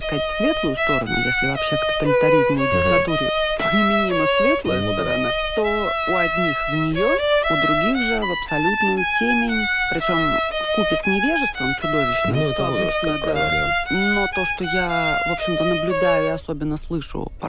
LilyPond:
\new Staff \with { instrumentName = "violin" } { \time 4/4 \tempo 4 = 117 dis''4. e''8 fis''4 dis''4 | b'4 cis''4 dis''4 e''4 | cis''4 dis''2 e''4~ | e''4. cis''8 d''8 e''4 fis''8 |
b''8 a''4 gis''4 fis''4 e''8~ | e''8 dis''4 gis''4 fis''8 e''4 | dis''2 f''4 fis''4 | gis''8 fis''8 f''4 dis''4 cis''4 | }